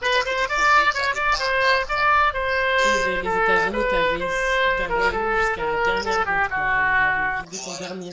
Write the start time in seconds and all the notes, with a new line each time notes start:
0.01 B4
0.25 C5
0.49 D5
0.93 C#5
1.14 D5
1.39 C5
1.89 D5
2.33 C5
3.24 A4
3.72 B4
4.19 C5
4.89 A#4
5.12 A4
5.58 A#4
6.04 A4
6.25 G4
6.50 F#4